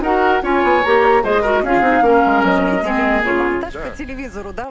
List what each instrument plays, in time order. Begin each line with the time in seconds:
0.00 bassoon D#4, clarinet F#4, oboe A#4, flute F#5
0.41 bassoon C#4, clarinet F4, oboe C#5, flute G#5
0.63 bassoon B3
0.84 bassoon A#3, clarinet G4, flute A#5
1.23 bassoon G#3, clarinet G#4, oboe C5, flute D#5
1.41 clarinet F#4, oboe A#4
1.62 bassoon C#4, clarinet F4, oboe G#4, flute F5
1.80 bassoon C4, clarinet D#4
2.01 bassoon A#3, clarinet C#4, oboe A#4
2.25 bassoon G#3
2.43 bassoon F#3, flute D#5
2.82 bassoon G#3, clarinet C4, oboe G#4
3.22 bassoon C#3, clarinet F4, flute C#5